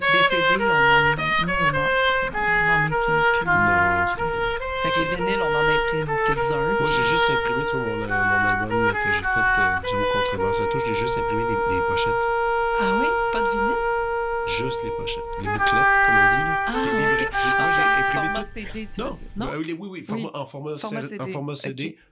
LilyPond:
\new Staff \with { instrumentName = "oboe" } { \time 4/4 \tempo 4 = 104 cis''8 c''8 ais'4 dis''8 cis''8 c''4 | gis'4 ais'4 f'4~ f'16 ais'8. | c''4 ais'4. a'8 ais'4~ | ais'2 fis'4 ais'8 gis'8 |
fis'4 b'4 ais'2~ | ais'1~ | ais'2~ ais'8. gis'16 g'4~ | g'4 a'4 g'2 | }